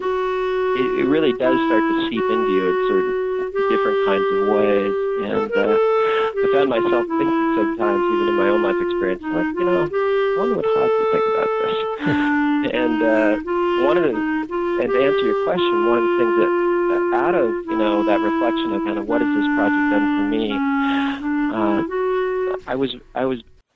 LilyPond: \new Staff \with { instrumentName = "clarinet" } { \time 4/4 \tempo 4 = 85 fis'2 e'4 fis'4~ | fis'4 g'2~ g'8 a'16 ais'16 | a'4 g'8 f'8 e'4 f'4~ | f'4 dis'8 f'8 g'4 a'4~ |
a'4 d'4 dis'4 f'4 | dis'8 f'8 g'4 f'2~ | f'4 e'2 d'4~ | d'4 cis'4 d'8 e'8 fis'4 | }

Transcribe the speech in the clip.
it, it really does start to seep into you in certain different kinds of ways. And uh, I found myself thinking sometimes, even in my own life experience, like, you know, I wonder what Hodge would think about this. and uh, one of the and to answer your question, one of the things that uh, out of you know that reflection of kind of what has this project done for me, uh, I was I was